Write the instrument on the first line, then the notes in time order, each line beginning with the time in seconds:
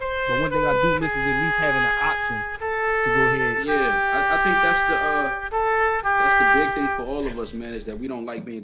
oboe
0.00 C5
0.50 B4
1.00 G#4
2.60 A4
3.66 G4
5.51 A4
6.03 G4